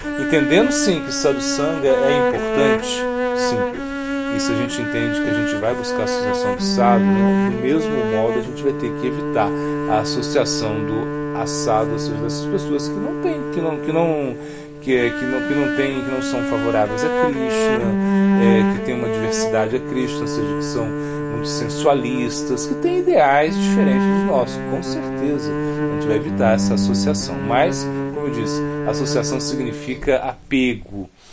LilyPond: \new Staff \with { instrumentName = "cello" } { \time 4/4 \tempo 4 = 64 d'4 cis'4 b8 a8 b4 | cis'4 d'4 b4 g4 | a4 d2.~ | d1 |
d'4 cis'4 b8 a8 g4 | a4 d2.~ | d4 g4 c4 d4 | g,4 cis4 d2 | }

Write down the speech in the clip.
entendendo sim que sadhusanga é importante, sim. E se a gente entende que a gente vai buscar a associação do sado, né, do mesmo modo a gente vai ter que evitar a associação do assado, ou seja, dessas pessoas que não têm, que não, que não, que, que não, que não têm, que não são favoráveis a Krishna, é, que tem uma diversidade a Cristo, ou seja, que são muito sensualistas, que têm ideais diferentes dos nossos. Com certeza, a gente vai evitar essa associação. Mas, como eu disse, associação significa apego.